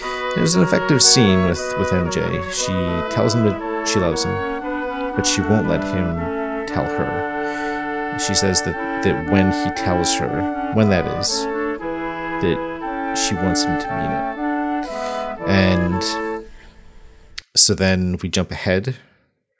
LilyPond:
<<
  \new Staff \with { instrumentName = "flute" } { \time 4/4 \tempo 4 = 117 dis''4 cis''4 fis''8 e''8 dis''4 | cis''4 dis''4 e''4 cis''4 | fis''2. e''4~ | e''4 fis''2.~ |
fis''4 g''4 fis''4 g''4 | fis''4 e''8 d''8 cis''4 b'4~ | b'4 g''4 fis''4 g''4 | fis''4 e''4 d''4 cis''4 | }
  \new Staff \with { instrumentName = "oboe" } { \time 4/4 b'4 ais'4 cis''4 b'4 | ais'8 cis''8 b'2 a'4 | cis''4 b'4 fis'4 b'4 | a'1~ |
a'1~ | a'4 b'4 a'4 gis'4~ | gis'4 a'2.~ | a'4 b'4 a'8 gis'8 a'4 | }
  \new Staff \with { instrumentName = "clarinet" } { \time 4/4 fis'1~ | fis'2 e'2~ | e'8 cis'8 d'8 cis'8 d'2 | cis'4 d'2.~ |
d'4 e'4 d'4 e'4 | d'8 cis'8 b4 cis'8 d'8 e'4~ | e'2 d'4 a4 | d'4 b4 e'2 | }
  \new Staff \with { instrumentName = "bassoon" } { \time 4/4 b4 fis4 ais4 b4 | fis4 b8 a8 gis4 a4 | ais4 b4. a8 g4 | a4 d2. |
d'4 cis'4 d'4 cis'4 | d'4 gis4 a4 e4~ | e4 cis'4 d'4 cis'4 | d'4 gis4 e4 a4 | }
>>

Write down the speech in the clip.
It was an effective scene with with MJ. She tells him that she loves him, but she won't let him tell her. She says that that when he tells her, when that is, that she wants him to mean it. And so then we jump ahead.